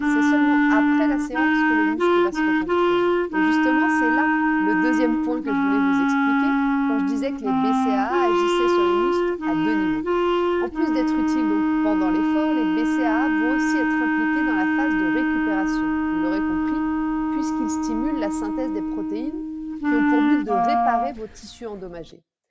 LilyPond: \new Staff \with { instrumentName = "clarinet" } { \time 4/4 \tempo 4 = 91 d'2 dis'4 f'8 dis'8 | f'4 dis'2.~ | dis'16 cis'2. c'8.~ | c'16 f'2 dis'4 f'8.~ |
f'16 dis'2.~ dis'8.~ | dis'1~ | dis'1~ | dis'2 d'4 ais4 | }